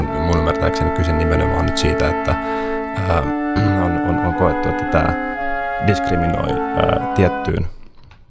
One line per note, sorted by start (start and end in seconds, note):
0.00 3.20 A3
0.00 3.21 C#4
0.00 4.29 A4
0.00 3.22 E5
3.20 4.27 D4
3.20 5.36 D4
3.20 5.34 F#5
4.30 4.84 B3
4.30 6.44 G#4
4.84 5.36 C4
5.34 6.43 C#4
5.34 7.50 C#4
5.34 6.42 F5
6.44 6.97 A3
6.44 6.99 A4
6.44 7.50 F#5
6.97 7.50 G#3
6.97 7.50 B4